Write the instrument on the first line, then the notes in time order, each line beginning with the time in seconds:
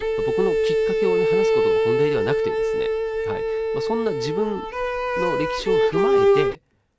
violin
0.00 A4
4.72 B4
5.65 A4
5.92 G4